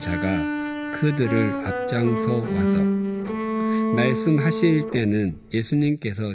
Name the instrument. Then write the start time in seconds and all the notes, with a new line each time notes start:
double bass
0.00 D4
1.23 C#4
1.64 B3
2.04 A3
2.45 G3
3.27 A3